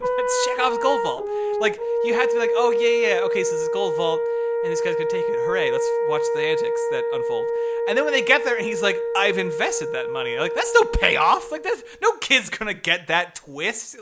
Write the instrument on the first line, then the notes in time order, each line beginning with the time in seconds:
horn
0.01 B4
0.58 A#4
1.18 G#4
1.77 A#4